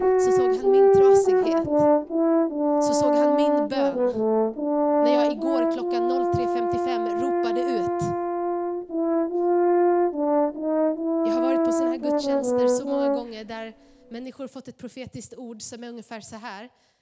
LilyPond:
\new Staff \with { instrumentName = "horn" } { \time 4/4 \tempo 4 = 145 fis'4. g'4. fis'8 e'8 | d'4 e'4 d'2~ | d'4 cis'8 b8 a4 d'4~ | d'4 e'4 f'2~ |
f'1~ | f'4. e'4 f'4.~ | f'8 d'4 dis'4 e'4.~ | e'4 d'8 cis'8 b4 cis'4 | }